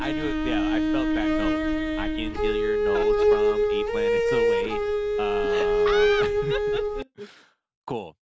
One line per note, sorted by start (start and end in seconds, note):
0.00 2.34 D#4
2.35 3.88 G#4
3.88 4.66 A#4
4.69 7.02 G#4